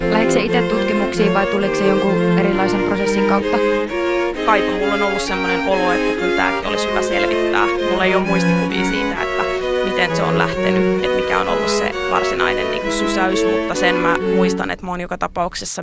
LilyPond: <<
  \new Staff \with { instrumentName = "violin" } { \time 4/4 \tempo 4 = 131 f'4 c''4. cis''4 c''8~ | c''4. ais'2 c''8~ | c''8 cis''4 dis''4 f''4 g''8~ | g''8 gis''4 f''4 dis''4 f''8 |
dis''8 cis''8 dis''4 gis''4 fis''4 | e''4 dis''4 cis''2 | dis''4 e''4 fis''8 e''8 dis''4 | e''4 cis''4 b'4 a'4 | }
  \new Staff \with { instrumentName = "violin" } { \time 4/4 c'4 f'2~ f'8 g'8~ | g'8 f'2 ais'4 gis'8~ | gis'8 ais'4 gis'2 ais'8~ | ais'8 gis'4. ais'8 c''4.~ |
c''8 cis''8 c''8 ais'8 b'4 ais'8 b'8 | cis''4 b'2 ais'4 | b'2 cis''4 b'4~ | b'4 a'4 fis'2 | }
  \new Staff \with { instrumentName = "viola" } { \time 4/4 a8 g8 a8 ais8 c'8 a8 ais4 | a16 ais16 a4 d'4 dis'4.~ | dis'8 f'4 dis'4 cis'4.~ | cis'8 dis'4 f'8 g'8 gis'8 fis'8 f'8~ |
f'4. fis'8 cis'2 | fis'2 gis'4 fis'4~ | fis'4 gis'4 fis'2 | e'2 d'4 cis'4 | }
  \new Staff \with { instrumentName = "cello" } { \time 4/4 f8 e8 f8 g8 a8 f8 ais8 dis8~ | dis8 f4 ais,4 g4 gis8~ | gis8 ais4 c'4 cis'4 ais8~ | ais8 c'4 cis'4 gis4 a8~ |
a8 ais8 gis8 fis8 f4 fis8 gis8 | ais4 b4 e4 fis4 | b8 ais8 gis4 ais4 b8 a8 | gis4 a4 b4 fis4 | }
>>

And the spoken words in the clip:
Lähikö se itse tutkimuksiin vai tuliko se jonkun erilaisen prosessin kautta? kaipa mulla on ollut semmoinen olo, että kyllä tämäkin olisi hyvä selvittää. Mulla ei ole muistikuvia siitä, että miten se on lähtenyt, että mikä on ollut se varsinainen niin kuin sysäys, mutta sen mä muistan, että mä oon joka tapauksessa